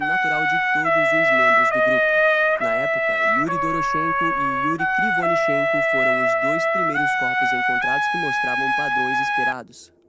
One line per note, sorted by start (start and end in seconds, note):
0.00 0.84 F#5
0.84 1.70 E5
1.70 2.57 D#5
2.59 3.46 E5
3.47 4.77 C#5
4.78 5.22 F#5
5.22 6.94 E5
6.94 7.81 F#5
7.81 9.53 G#5